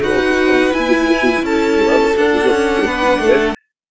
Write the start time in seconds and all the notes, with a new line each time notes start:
0.00 D#4 F#4 B4 F#5
0.71 E4 G#5
1.42 C#4 A4 A5
2.16 D4 F#5
2.50 C#4
2.84 B3 B4
3.18 A3 A4